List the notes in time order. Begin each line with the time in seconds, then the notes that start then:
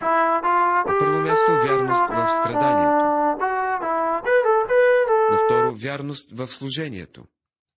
0.01 E4
0.43 F4
0.87 G4
1.28 A4
1.67 G4
1.88 F4
2.10 E4
2.52 D4
3.40 F#4
3.81 E4
4.25 B4
4.44 A4
4.68 B4
5.07 A4